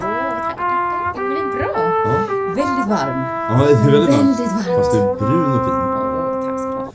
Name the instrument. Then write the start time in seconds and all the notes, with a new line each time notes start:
trombone
0.00 E4
0.57 F4
1.16 G4
1.73 A4
2.27 G4
2.58 F4
2.90 E4
4.64 B3
5.18 C4